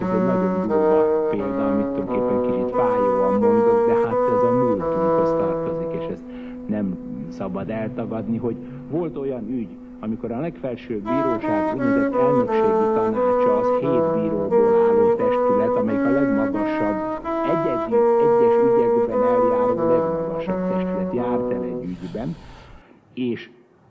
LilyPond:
\new Staff \with { instrumentName = "bassoon" } { \time 4/4 \tempo 4 = 88 fis4 dis4 cis4 b,4 | b4 ais4 b4 e4~ | e4 b2.~ | b1~ |
b16 e'8 dis'8 cis'8 b8 a4 b8.~ | b16 e4 ais4 b4 cis'8.~ | cis'16 dis'4 e'4 ais4.~ ais16 | b4 e4 fis4 b,4 | }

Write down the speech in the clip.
ez egy nagyon durva példa, amit tulajdonképpen kicsit fájóan mondok, de hát ez a múltunkhoz tartozik, és ezt nem szabad eltagadni, hogy volt olyan ügy, amikor a legfelsőbb bíróság úgynevezett elnökségi tanácsa az hét bíróból álló testület, amelyik a legmagasabb egyedi, egyes ügyekben eljáró legmagasabb testület járt el egy ügyben, és